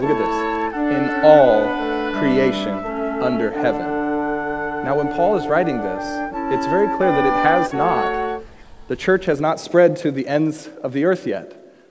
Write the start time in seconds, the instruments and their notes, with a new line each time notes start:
0.00 bassoon A3, clarinet E4, oboe C#5, flute A5
0.70 clarinet D4, bassoon D4, oboe A4, flute F#5
1.08 bassoon C#4
1.43 bassoon B3, oboe B4
1.77 bassoon A3
2.12 bassoon G3, flute E5
2.82 bassoon A3, clarinet C#4, oboe A4
3.52 bassoon D3, clarinet D4, flute F#5
5.61 bassoon D4
5.96 flute G5
6.29 bassoon C#4, clarinet E4, flute A5
6.99 bassoon B3, clarinet D4, oboe D5, flute G5
7.69 bassoon A3, clarinet F#4, oboe C#5, flute F#5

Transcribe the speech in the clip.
Look at this in all creation under heaven. Now, when Paul is writing this, it's very clear that it has not the church has not spread to the ends of the earth yet,